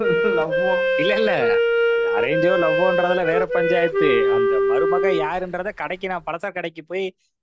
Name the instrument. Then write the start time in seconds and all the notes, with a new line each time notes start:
clarinet
0.00 A#4
0.48 C5
1.37 A#4
2.28 C5
3.21 B4
3.32 A4
3.48 B4
3.92 G4